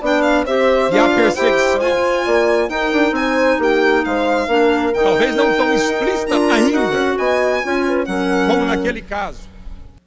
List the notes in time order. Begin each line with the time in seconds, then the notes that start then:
0.00 B3 D4 D5 G5
0.21 F5
0.44 C4 G4 C5 E5
0.90 D4 F4 F5
1.13 B4
1.34 E4 G4 C5 G5
1.80 F4 G#5
2.25 A#3 D5
2.69 D#4 A#4 G5
2.92 D4
3.11 C4 C5 G#5
3.58 A#3 G4 G5
4.04 G#3 C5 F5
4.47 A#3 D4 A#4
4.93 D#3 D#4 G5
5.86 D#4
6.26 D4 F4 A#5
6.71 D#4 F#4 F#5
6.91 C#4
7.17 B3 D#5 G#5
7.62 C#4 F4 C#5
7.86 B4
8.05 F#3 C#4 A#4 F#5